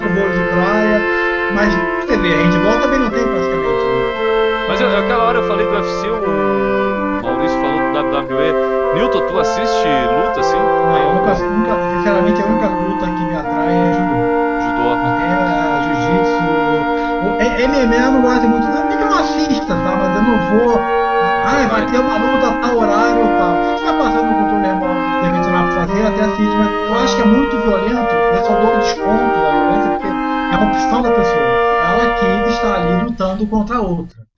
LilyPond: <<
  \new Staff \with { instrumentName = "flute" } { \time 4/4 \tempo 4 = 58 c''2 d''4 e''4~ | e''4 d''2 c''4 | e''4 f''4 g''4 a''4~ | a''4 f''2.~ |
f''4 g''2 gis''4 | g''4 gis''4 f''4 g''4 | gis''4 ais''2 f''4 | g''4 gis''8 g''8 f''2 | }
  \new Staff \with { instrumentName = "oboe" } { \time 4/4 a'2 b'4 c''4~ | c''2 b'4 g'4 | c''1~ | c''4 ais'2.~ |
ais'2. c''4 | cis''4 c''4 ais'2 | c''8 d''8 dis''2 d''8 c''8 | ais'4 c''4 d''2 | }
  \new Staff \with { instrumentName = "clarinet" } { \time 4/4 f'2. g'4 | a'2 g'8. d'16 e'4 | g'4 a'4 g'4 f'4 | dis'4 d'2.~ |
d'4 dis'2. | ais'4 dis'4 f'4 dis'4~ | dis'8 f'8 g'8 gis'8 ais'4. gis'8 | g'8 f'8 dis'4 ais'2 | }
  \new Staff \with { instrumentName = "bassoon" } { \time 4/4 f4 f'8 e'8 d'4 c'8 ais8 | a8 g8 f4 g4 c4 | c'8 b8 a4 e4 f4~ | f4 ais2.~ |
ais4 dis'4 d'4 c'4 | ais4 c'4 d'4 dis'4 | c'4 g8 dis'8 g8 gis8 ais4 | dis'8 d'8 c'4 ais2 | }
>>